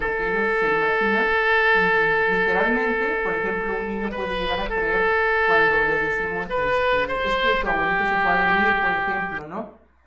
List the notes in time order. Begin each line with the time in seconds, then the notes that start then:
0.00 A4
4.11 B4
4.69 A4
6.49 B4
7.07 C5
7.64 G4